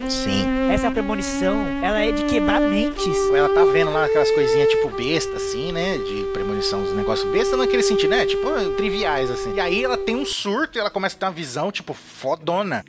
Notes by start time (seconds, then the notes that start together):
0.00 C4
0.95 C#4
1.94 D4
2.96 G4
3.91 A4
4.90 G4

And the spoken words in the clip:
Sim. Essa é premonição, ela é de quebrar mentes. Ela tá vendo lá aquelas coisinhas tipo besta, assim, né? De premonição dos negócios besta naquele sentido, né? Tipo, triviais, assim. E aí ela tem um surto e ela começa a ter uma visão, tipo, fodona.